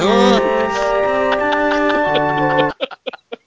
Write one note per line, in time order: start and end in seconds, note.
0.00 0.37 G3
0.00 2.02 G4
0.00 0.70 C5
0.00 1.39 A#5
0.38 0.70 A3
0.70 1.03 A#3
0.70 2.38 D5
1.05 1.39 C4
1.39 2.06 D4
1.39 2.71 A5
2.04 2.71 D3
2.04 2.71 F#4
2.38 2.71 C5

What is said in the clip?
Huh?